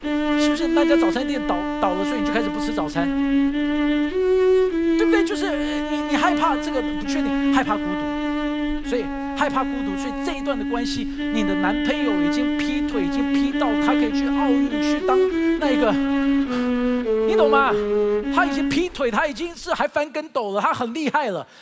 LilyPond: \new Staff \with { instrumentName = "viola" } { \time 4/4 \tempo 4 = 102 d'4 e'4 d'2~ | d'4 cis'4 d'4 fis'4 | e'4 d'2. | cis'4 d'2 cis'4~ |
cis'2. d'4~ | d'2 cis'4 d'4 | cis'4 d'8 fis'8 e'8 d'8 cis'4 | b4 a4 gis4 cis'4 | }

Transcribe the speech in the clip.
是不是？那家早餐店倒倒了，所以你就开始不吃早餐，对不对？就是你你害怕这个不确定，害怕孤独，所以害怕孤独，所以这一段的关系，你的男朋友已经劈腿，已经劈到他可以去奥运去当那一个，你懂吗？他已经劈腿，他已经是还翻跟斗了，他很厉害了。